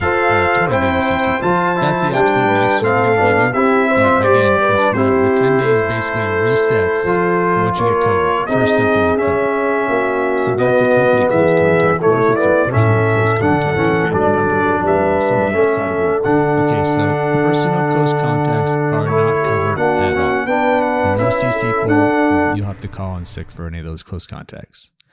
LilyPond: <<
  \new Staff \with { instrumentName = "trumpet" } { \time 4/4 \tempo 4 = 85 f''4 g''4 a''4 g''4 | f''4 e''4 d''4 c''4~ | c''2. cis''4 | dis''4 e''2 dis''4 |
e''4 cis''8 d''8 e''4 fis''4 | d''4 e''2 fis''4~ | fis''2. cis''4 | fis''4 g''8 fis''8 e''4 fis''4 | }
  \new Staff \with { instrumentName = "horn" } { \time 4/4 c''2.~ c''8 b'8 | a'4 g'8 c''4 b'8 g'4 | a'2. ais'4 | gis'2 fis'2 |
gis'4 e'4 a'2~ | a'4 b'4 a'2~ | a'2.~ a'8 g'8 | fis'4 b'4. a'4. | }
  \new Staff \with { instrumentName = "trombone" } { \time 4/4 a'4 e'4 f'8 e'8 d'4 | c'8 d'8 e'8. f'16 g'8. d'16 e'4~ | e'2 f'2 | dis'4 cis'2 b4~ |
b4 a8 b8 cis'4 d'8 cis'8 | d'2 cis'4 d'4~ | d'2. e'4 | d'8 cis'8 d'4 e'4 d'4 | }
  \new Staff \with { instrumentName = "tuba" } { \time 4/4 f'4 c'4 f4 g4 | a8 b8 c'4 g4 c'4 | a2 f4 ais4 | c'4 cis'4 ais4 b4 |
e4 a4 a,4 d8 e8 | fis4 g4 a4 d4~ | d2. a4 | ais4 b4 cis'4 d'4 | }
>>